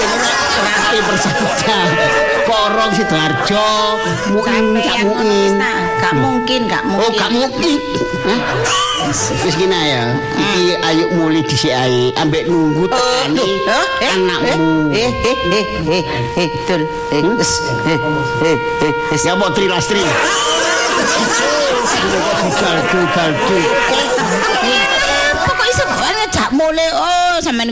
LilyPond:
\new Staff \with { instrumentName = "oboe" } { \time 4/4 \tempo 4 = 72 gis'2 a'4 g'4~ | g'8 a'8 b'4 a'2~ | a'4 b'2 a'4~ | a'2. ais'4 |
c''4 ais'4 c''4 ais'4~ | ais'1~ | ais'2. f'4 | ais'4 a'8 g'8 fis'2 | }